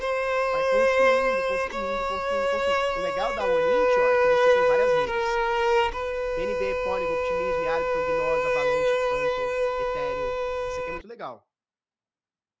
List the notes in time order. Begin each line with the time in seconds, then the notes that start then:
0.00 C5
1.71 C#5
3.40 B4
5.07 A#4
5.92 B4